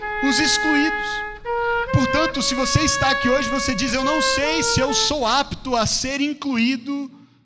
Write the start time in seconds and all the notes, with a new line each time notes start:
0.00 G#4
1.45 A#4
1.86 C5
2.32 C#5
3.96 C5
4.41 A#4
4.87 A4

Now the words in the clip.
os excluídos. Portanto, se você está aqui hoje, você diz: Eu não sei se eu sou apto a ser incluído